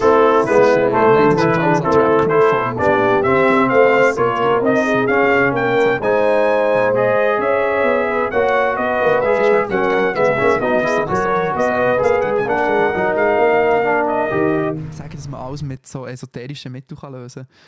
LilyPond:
<<
  \new Staff \with { instrumentName = "trumpet" } { \time 4/4 \tempo 4 = 130 a'4 b'4 c''4 b'4 | a'4 c''4 d''4 e''4 | f''4 cis''4 dis''4 f''4 | g''4 gis''2 dis''4 |
e''2 fis''4 dis''4 | e''4 fis''4 e''4 dis''4 | cis''4 dis''4 f''8 fis''16 gis''16 fis''4~ | fis''8 f''2 dis''4. | }
  \new Staff \with { instrumentName = "horn" } { \time 4/4 e'2~ e'8 a'4 gis'8 | e'4 a'4 g'2 | c''4 ais'4. gis'4. | ais'4 c''2. |
cis''4. b'8 cis''4 b'4~ | b'4 ais'4 gis'4 fis'8 gis'8 | ais'4 b'2 ais'4~ | ais'1 | }
  \new Staff \with { instrumentName = "trombone" } { \time 4/4 c'4 b4 a4 e'8 d'8 | c'4 e'4 d'4 c'4~ | c'4 f'4 dis'4 cis'4~ | cis'4 dis'2 gis'4~ |
gis'2 fis'2 | gis'4 cis'4 b8 cis'8 dis'8 e'8 | fis'2 gis'4 d'4 | dis'2 d'4 g'4 | }
  \new Staff \with { instrumentName = "tuba" } { \time 4/4 a4 gis4 a8 d8 e4 | a2 b4 c'4 | a4 ais4 c'4 cis'4 | ais4 gis2. |
cis'4 b4 ais4 b8 ais8 | gis4 fis4 gis8 ais8 b4 | fis4 b4 ais8 gis8 ais8 gis8 | fis8 gis8 ais2 dis4 | }
>>